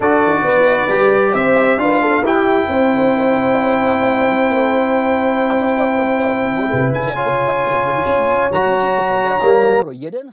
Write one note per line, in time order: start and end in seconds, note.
0.00 0.42 D4
0.00 0.89 F#4
0.00 0.42 A4
0.00 1.34 D5
0.42 0.86 B3
0.42 1.34 B4
0.89 1.33 G3
0.89 1.78 G4
1.33 1.77 C4
1.33 1.80 C5
1.33 1.79 E5
1.77 2.22 D4
1.77 2.23 F4
1.77 2.01 B4
1.77 2.24 F5
2.01 2.23 A4
2.22 2.66 E4
2.22 7.15 E4
2.22 2.68 G4
2.22 6.93 G5
2.68 6.71 C4
2.68 6.69 C5
6.69 6.92 C3
6.69 7.14 B4
6.92 8.04 C#3
6.92 8.50 G#5
7.15 8.49 F4
7.15 9.82 C#5
8.06 8.50 C#4
8.51 9.41 F#3
8.51 9.41 F#4
8.51 9.82 A#5
9.41 9.82 G3
9.41 9.82 A#3